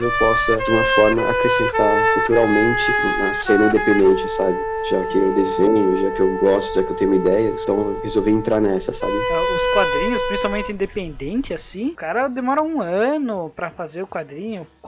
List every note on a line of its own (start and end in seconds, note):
0.00 0.57 D5
0.58 1.15 C5
1.17 1.72 B4
1.72 2.29 A4
2.31 3.45 G#4
3.45 3.73 F#4
3.75 4.02 G#4
4.02 9.00 A4
9.00 10.71 B4